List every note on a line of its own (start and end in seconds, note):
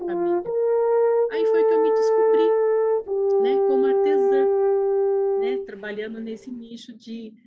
0.00 0.43 F4
0.44 1.30 A#4
1.30 3.04 A4
3.06 5.67 G4